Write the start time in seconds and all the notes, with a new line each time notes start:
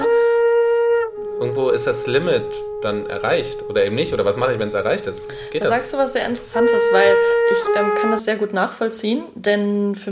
0.00 A#4
1.08 G#4
6.53 A#4
7.64 G#4